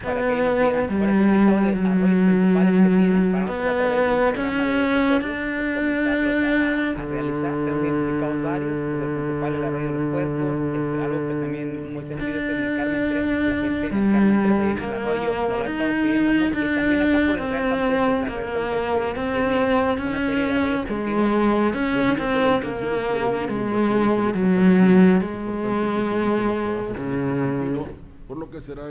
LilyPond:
\new Staff \with { instrumentName = "cello" } { \time 4/4 \tempo 4 = 69 b4 g4 fis2 | b4 cis'4 d'2 | d1~ | d2 d'2 |
g4 ais4 dis'4 d'4 | c'4 ais4 c'4 cis'4 | gis4 cis'8 c'8 ais4 gis4 | fis4 gis2 cis4 | }